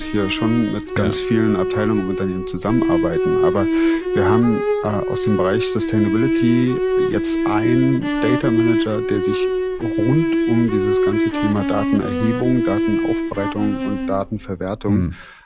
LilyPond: \new Staff \with { instrumentName = "viola" } { \time 4/4 \tempo 4 = 135 dis'2 fis'2~ | fis'2 e'4 fis'4 | e'4 fis'4 gis'4 fis'4~ | fis'4 e'2 fis'4 |
e'2 d'4 e'4 | fis'2 e'2 | fis'4 e'8 d'8 cis'4 b4 | e'2 d'8 c'4. | }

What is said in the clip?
hier schon mit ganz ja. vielen Abteilungen im Unternehmen zusammenarbeiten. Aber wir haben äh, aus dem Bereich Sustainability jetzt einen Data Manager, der sich rund um dieses ganze Thema Datenerhebung, Datenaufbereitung und Datenverwertung hm.